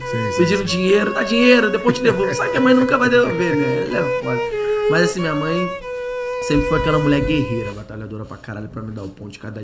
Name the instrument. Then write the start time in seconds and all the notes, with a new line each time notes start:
violin
0.00 B4
0.66 C#5
1.91 B4
3.23 A#4
3.89 B4
4.22 A#4
4.51 G#4
5.17 C#5
5.81 B4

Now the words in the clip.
Sim, sim, Pedindo sim. dinheiro, dá dinheiro, depois te devolvo. Sabe que a mãe nunca vai devolver, né? Ela é foda. Mas assim, minha mãe sempre foi aquela mulher guerreira, batalhadora pra caralho, pra me dar o pão de cada